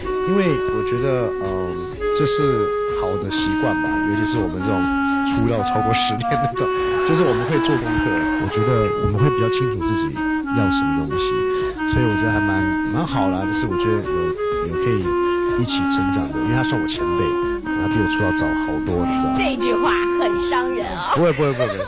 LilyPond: \new Staff \with { instrumentName = "clarinet" } { \time 4/4 \tempo 4 = 92 fis'2. gis'4~ | gis'4 dis'2 cis'4~ | cis'8 b4 ais8 fis'4. e'8 | dis'4 gis'4 fis'4 e'8 dis'8 |
cis'4 fis'4 dis'2 | cis'8 dis'8 f'8 fis'8 gis'8 fis'8 f'4 | cis'4 dis'4 f'4 dis'4~ | dis'4 c'4 f'2 | }